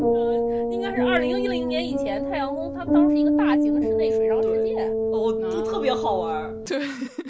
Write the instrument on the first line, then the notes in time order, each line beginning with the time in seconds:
tuba
0.00 A#3
0.95 B3
1.90 C#4
2.87 D4
3.81 A3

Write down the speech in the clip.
呃，应该是二零一零年以前，太阳宫它当时一个大型室内水上世界。哦，都特别好玩儿，对，